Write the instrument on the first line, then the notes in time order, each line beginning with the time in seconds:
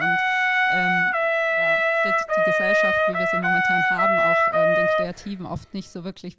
trumpet
0.00 F#5
1.12 E5
2.28 D#5
3.13 E5
3.42 F#5
3.98 E5
4.52 D#5